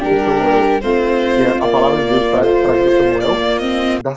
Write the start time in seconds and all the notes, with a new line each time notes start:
0.00 G3 D4 G4 A#4
0.80 A3 C4 F4 C5
1.60 A#3 D5
2.39 F3 A3 C5
3.20 A#3 D5
3.58 C4 D#5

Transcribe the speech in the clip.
por Samuel, que é a palavra de Deus tra trazida a Samuel, da